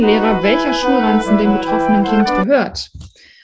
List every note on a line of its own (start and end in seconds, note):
0.00 0.41 D#4
0.00 0.43 F#4
0.00 2.02 B4
0.00 0.41 F#5
0.41 0.80 E4
0.41 0.82 G#5
0.80 1.00 B3
0.80 1.21 D#4
0.80 1.23 F#5
1.03 1.24 A3
1.21 1.43 G3
1.21 2.23 E4
1.21 1.43 E5
1.43 1.63 F#3
1.43 1.63 F#5
1.65 2.05 E3
1.65 2.02 G5
2.02 2.24 A3
2.02 2.23 C5
2.02 2.43 F#5
2.23 2.44 B3
2.23 2.44 D4
2.23 2.44 D5